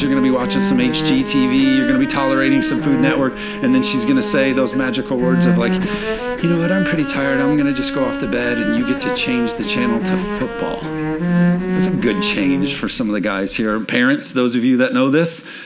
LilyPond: \new Staff \with { instrumentName = "cello" } { \time 4/4 \tempo 4 = 150 gis4 g4 dis4 gis4 | d'4 dis'2 dis4 | gis1~ | gis4 f4 fis8 gis8 a8 b8 |
cis'8 d'4 cis'8 b4 cis'4~ | cis'4 d'4 cis'8 b8 ais4 | gis4 fis8 gis8 ais4 dis4 | f4 fis4 gis4 cis4 | }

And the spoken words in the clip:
You're going to be watching some HGTV. You're going to be tolerating some Food Network. And then she's going to say those magical words of, like, you know what? I'm pretty tired. I'm going to just go off to bed. And you get to change the channel to football. That's a good change for some of the guys here. Parents, those of you that know this,